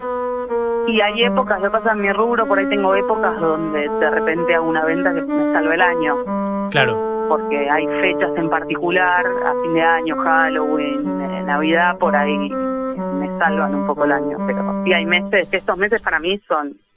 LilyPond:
\new Staff \with { instrumentName = "bassoon" } { \time 4/4 \tempo 4 = 125 b4 ais4 gis8 g8 gis4~ | gis4 cis'4 b8 a8 gis4 | a4 b4 cis'4 d'4 | b4 g4 a2 |
d2. b4~ | b4 c'2 fis4~ | fis4 g4 c'4 fis4 | g4 d4 g2 | }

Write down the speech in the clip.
Y hay épocas, yo pasa en mi rubro, por ahí tengo épocas donde de repente hago una venta que me salva el año, Claro. Porque hay fechas en particular, a fin de año, Halloween, eh, Navidad, por ahí eh, me salvan un poco el año. Pero sí hay meses, estos meses para mí son,